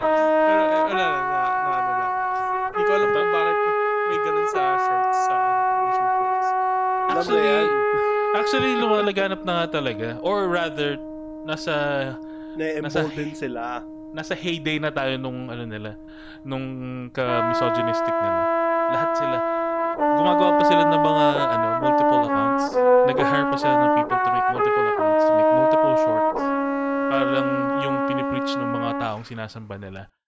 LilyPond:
\new Staff \with { instrumentName = "trombone" } { \time 4/4 \tempo 4 = 66 dis'4 fis'2 gis'4~ | gis'4 fis'2. | gis'2 dis'2~ | dis'1~ |
dis'2. e'4~ | e'2 d'4. e'8 | d'8 cis'8 b8 cis'8 d'8 fis'8 gis'8 dis'8~ | dis'4 cis'2. | }